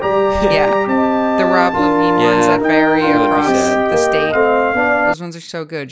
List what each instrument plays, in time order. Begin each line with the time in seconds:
0.00 tuba G3, trombone G4, horn D5, trumpet A#5
0.86 tuba C4, horn D#5, trumpet A5
1.73 tuba D4, trombone F4, horn A#4
2.59 trombone D#4, tuba D#4, trumpet G5
3.00 tuba D4, trombone F4
3.43 tuba C4, trombone G4, horn D#5
3.90 tuba A#3
4.32 tuba A3, trombone C4, trumpet F5
4.73 tuba B3, trombone D4, horn D5